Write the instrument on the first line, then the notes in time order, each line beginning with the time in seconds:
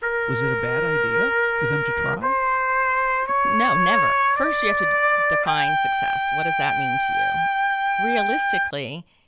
trumpet
0.01 A#4
2.21 C5
3.26 C#5
4.36 D5
5.46 G5